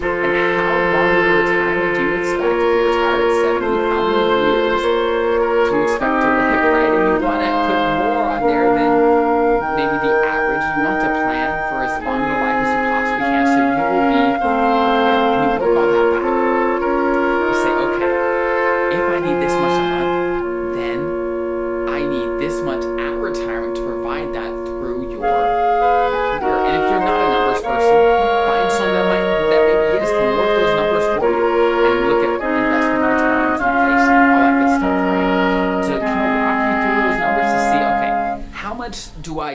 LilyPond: <<
  \new Staff \with { instrumentName = "flute" } { \time 4/4 \tempo 4 = 50 c''2 cis''4 c''4 | cis''4 dis''4 f''2 | g''2 gis''4 f''4~ | f''4 cis''2 c''4 |
gis''4 ais''2.~ | ais''4 f''8. gis''16 fis''4 f''4 | dis''2 cis''4 dis''4 | f''4 dis''2 f''4 | }
  \new Staff \with { instrumentName = "oboe" } { \time 4/4 a'2 ais'4 c''4~ | c''8 ais'16 gis'16 g'4 c''4 ais'4~ | ais'2 gis'4. ais'8 | c''4 ais'8 a'8 ais'4 a'4 |
c''4 cis''2.~ | cis''4. b'8 ais'8 c''8 cis''4~ | cis''4 c''4 ais'4 gis'8 fis'8 | f'4 ais'4 gis'2 | }
  \new Staff \with { instrumentName = "clarinet" } { \time 4/4 f'1~ | f'4 dis'2 d'4 | dis'2. cis'4 | c'4 f'2.~ |
f'1~ | f'4 gis'4 fis'8 gis'8 ais'4~ | ais'4 gis'4 f'4 dis'4 | cis'2 c'4 gis4 | }
  \new Staff \with { instrumentName = "bassoon" } { \time 4/4 f2 ais4 a4 | ais4 c'8 ais8 gis4 ais4 | dis4 dis'4 c'4 cis'4 | a4 ais8 c'8 cis'8 dis'8 f'4 |
f4 ais2.~ | ais2 dis'4 ais8 gis8 | fis8 dis8 gis4 ais4 c'4 | cis'4 fis4 gis4 cis4 | }
>>